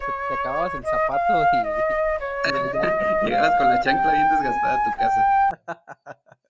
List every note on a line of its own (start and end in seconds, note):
0.00 0.82 C#5
0.83 1.10 D#5
1.11 1.63 F5
1.63 2.18 D#5
2.19 2.73 C#5
2.73 3.28 D#5
3.29 3.84 F5
3.85 4.39 G5
4.39 4.94 G#5
4.97 5.51 G5